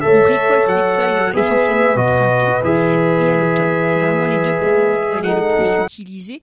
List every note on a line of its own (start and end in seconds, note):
0.00 0.66 A3
0.00 1.32 A4
0.00 1.32 C#5
0.00 0.65 E5
0.66 1.31 F#3
0.66 1.33 F#5
1.32 1.95 B3
1.32 1.96 G#4
1.32 5.23 B4
1.32 1.97 E5
1.95 2.60 B2
1.95 2.61 F#4
1.95 2.62 D#5
2.63 4.59 E3
2.63 5.24 G#4
2.63 5.23 E5
4.60 5.57 G#3
5.23 5.88 D#4
5.23 5.88 A4
5.23 5.88 F#5
5.58 5.88 F#3